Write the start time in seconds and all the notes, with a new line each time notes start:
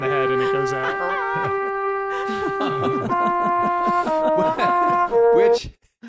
0.00 G4
3.08 F4
4.05 D#4
4.59 F4
5.09 A#3